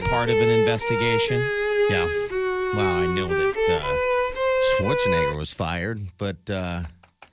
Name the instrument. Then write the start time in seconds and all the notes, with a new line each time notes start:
violin
0.00 A#4
0.25 A4
0.80 A#4
1.27 G#4
2.30 F#4
3.28 G4
3.55 A4
3.81 B4
4.35 C5
4.82 B4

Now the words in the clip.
a part of an investigation Yeah. Well, I know that uh, Schwarzenegger was fired, but uh,